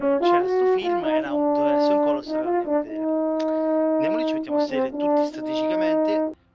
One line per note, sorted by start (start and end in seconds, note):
0.00 0.21 C#4
0.21 0.41 F4
0.41 0.82 F#4
0.82 1.02 F4
1.03 1.23 D#4
1.23 2.25 D4
2.26 2.44 D#4
2.44 2.65 F4
2.65 2.85 D4
2.86 4.48 D#4
4.48 4.68 D4
4.69 4.89 C4
4.91 5.31 D4
5.31 6.33 D#4